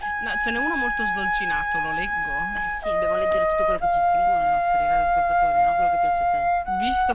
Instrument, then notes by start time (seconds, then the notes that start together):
flute
0.00 G#5
2.82 D#5
3.80 F5
6.65 F#5